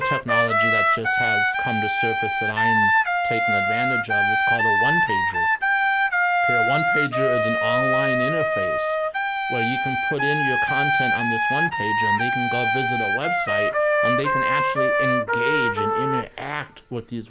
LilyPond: \new Staff \with { instrumentName = "trumpet" } { \time 4/4 \tempo 4 = 118 c''8 d''8 e''4 fis''4 g''4~ | g''4 a''4 f''2 | g''4 a''4 ais''8 a''8 g''4 | f''2 dis''2~ |
dis''2 g''2 | gis''4 g''4 gis''4 ais''4 | g''2 f''8 dis''8 d''4 | c''4 d''4 ais'4 a'4 | }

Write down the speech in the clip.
technology that just has come to surface that I'm taking advantage of is called a one pager. Okay, a one pager is an online interface where you can put in your content on this one page and they can go visit a website and they can actually engage and interact with these